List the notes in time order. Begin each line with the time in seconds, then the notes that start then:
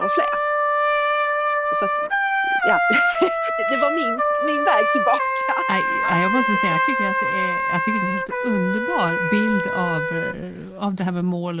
0.00 D5
2.09 G5
2.61 F5
3.14 E5
4.18 D5
5.18 C5
8.29 B4